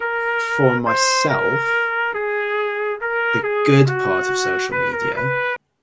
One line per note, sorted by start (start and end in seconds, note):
0.00 0.84 A#4
0.86 1.29 C5
1.29 2.14 A#4
2.14 2.99 G#4
3.00 3.43 A#4
3.43 3.86 G#4
3.87 4.71 F#4
4.71 4.92 B4
4.92 5.14 A#4
5.15 5.56 B4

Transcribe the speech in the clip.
for myself, the good part of social media